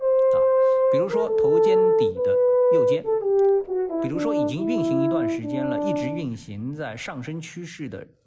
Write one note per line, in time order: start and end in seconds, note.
0.00 1.08 C5
1.09 1.27 A#4
1.27 2.13 A4
2.15 3.01 B4
3.04 3.21 A4
3.21 3.64 G4
3.67 3.89 F#4
3.89 4.11 E4
4.13 4.55 D4
4.55 5.42 E4
5.42 6.28 D4